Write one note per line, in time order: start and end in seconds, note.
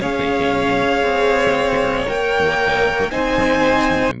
0.00 1.02 C#4
0.00 2.05 G#4
0.00 3.10 C#5
0.00 2.08 F5
1.02 2.06 C4
2.05 3.11 A#3
2.05 3.09 A#4
2.05 3.11 G5
3.11 4.11 C4
3.11 4.11 D#4
3.11 4.11 C5
3.11 4.11 G#5